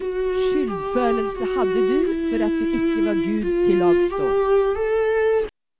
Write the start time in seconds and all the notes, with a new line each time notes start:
0.00 F#4
0.68 G4
1.35 F#4
2.05 E4
3.42 F4
4.10 G4
4.75 A4